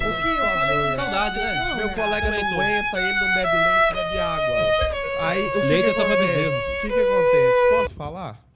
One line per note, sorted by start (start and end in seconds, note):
0.00 0.97 E5
0.97 1.95 F#5
1.97 2.95 G#5
2.95 3.43 F#5
3.43 3.92 E5
3.93 4.92 D#5
4.92 6.89 C#5
6.89 7.87 B4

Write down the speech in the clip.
Né? O que eu Por falei? Neto. Saudade, né? Não, Meu colega não aguenta, ele não bebe leite, bebe água. Aí, o que leite que é só acontece? O que, que acontece? Posso falar?